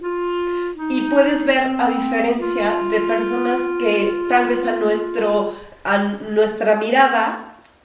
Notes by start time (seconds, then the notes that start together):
0.00 F4
0.75 D#4
1.58 C4
2.38 F4